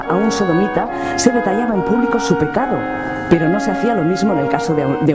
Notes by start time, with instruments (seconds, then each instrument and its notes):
0.00 bassoon A#3, clarinet C#4, oboe C#5, flute F#5
0.45 bassoon B3, clarinet D#4
0.86 bassoon C#4, clarinet F4, oboe G#4, flute F5
1.31 bassoon B3, clarinet D#4
1.70 bassoon A#3, clarinet C#4, oboe A#4, flute F#5
2.54 bassoon C4, clarinet D#4, oboe G#4
3.39 bassoon C#4, clarinet C#4, flute F5
4.25 bassoon A#3, oboe A#4
4.65 clarinet D#4, oboe C5, flute F#5